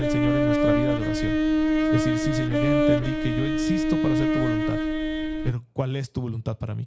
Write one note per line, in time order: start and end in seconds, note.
0.00 1.00 D4
1.00 2.50 D#4
2.51 3.01 D4
3.01 5.51 D#4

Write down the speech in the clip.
el Señor en nuestra vida de oración. Decir, sí, Señor, ya entendí que yo existo para hacer tu voluntad, pero ¿cuál es tu voluntad para mí?